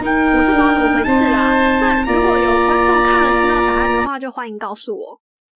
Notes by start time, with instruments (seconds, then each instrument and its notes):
0.00 viola D#4, tuba D#4, oboe A#4, trumpet G5
0.51 tuba D4
1.03 tuba C4, oboe C5, trumpet A5
2.04 tuba A#3, viola F4, oboe D5, trumpet A#5